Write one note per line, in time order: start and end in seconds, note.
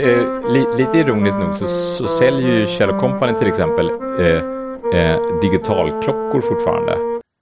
0.02 0.41 C4
0.41 0.79 A#3
0.79 1.19 A3
1.19 1.59 G3
1.60 2.00 F3
2.01 2.40 E3
2.40 2.80 F3
2.83 3.22 G3
3.22 3.60 A3
3.60 3.98 A#3
3.98 4.78 C4
4.82 5.60 A#3
5.60 6.40 A3
6.40 7.20 A#3